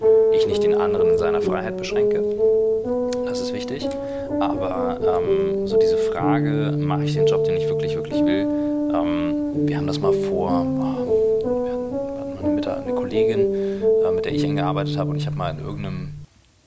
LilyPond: \new Staff \with { instrumentName = "tuba" } { \time 4/4 \tempo 4 = 126 a4 gis4 a8 gis8 fis4 | gis4 a4 b2 | cis'4 d'8 cis'8 b8 a8 g4 | a4 d2 a4~ |
a4 d'2. | d4 g4 c'4 b16 a8. | b4 cis'4 d'8 cis'8 b8 a8 | g4 a4 d2 | }